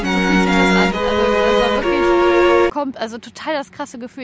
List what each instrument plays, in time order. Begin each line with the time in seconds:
0.00 cello F#3, viola C#4, violin A#4 F#5
0.46 violin F5
0.91 cello G#3, viola G#4, violin B4 D#5
1.81 cello A#3, viola F4, violin A#4 C#5